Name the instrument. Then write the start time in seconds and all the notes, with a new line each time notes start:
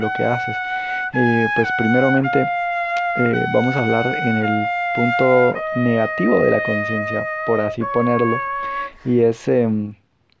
trumpet
0.00 F#5
1.12 G#5
1.64 F#5
2.23 F5
3.32 F#5
4.42 F5
5.54 D#5
7.80 C#5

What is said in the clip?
lo que haces. Eh, pues primeramente eh, vamos a hablar en el punto negativo de la conciencia, por así ponerlo, y es em,